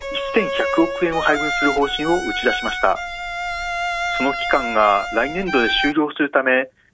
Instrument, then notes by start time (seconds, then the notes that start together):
violin
0.01 C#5
1.11 D#5
1.33 F5
1.81 F#5
2.95 F5
5.46 G5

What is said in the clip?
1100億円を配分する方針を打ち出しました。その期間が来年度で終了するため